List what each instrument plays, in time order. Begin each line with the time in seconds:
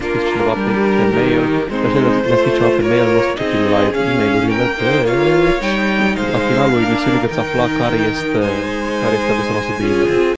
0.00 cello A#3, viola D4, violin F4 A#4
0.55 cello G3, violin G4
1.12 cello D#3, viola D#4
1.69 cello G#3, viola C4, violin D#4 C5
2.24 cello A3, viola F4, violin C5
2.80 cello A#3, violin A#4 C#5
3.36 cello C4, viola D#4, violin G#4 D#5
3.89 viola C#4, cello C#4, violin F5
4.47 cello A#3, violin A#4 G5
4.77 viola D#4, violin C5
5.04 viola F4, violin C#5 F5
5.59 cello G3, viola D#4, violin G5
6.15 cello G#3, violin C5 F5
6.72 cello A#3, viola D4, violin A#4
7.26 cello D#3, viola D#4, violin G5
8.40 cello G#3, violin C5 G#5
9.80 cello C#4, viola F4, violin G#4
10.08 cello C4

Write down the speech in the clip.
scris cineva pe, pe mail, dar și dacă ne-a scris cineva pe mail, nu o să citim live e-mailurile, deci E ok. la finalul emisiunii veți afla care este, care este adresa noastră de e-mail.